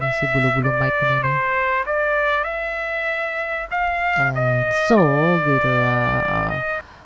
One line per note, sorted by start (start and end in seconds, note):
0.00 0.62 E5
0.63 1.22 D5
1.22 1.84 C5
1.86 2.43 D5
2.43 3.67 E5
3.70 4.32 F5
4.35 4.95 D#5
4.95 6.49 D5
6.49 6.80 D#5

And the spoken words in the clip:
Ini si bulu-bulu mic ini nih. And so gitu lah. Uh,